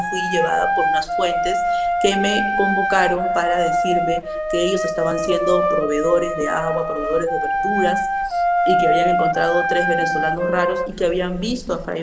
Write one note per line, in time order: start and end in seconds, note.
0.00 0.50 G#5
0.50 1.03 G5
1.07 2.10 F5
2.10 3.15 G5
3.16 4.21 F5
4.22 5.27 D#5
5.27 5.80 D5
5.80 7.24 D#5
7.26 8.29 G5
8.29 9.32 F5
9.32 10.38 G5
10.38 10.90 C5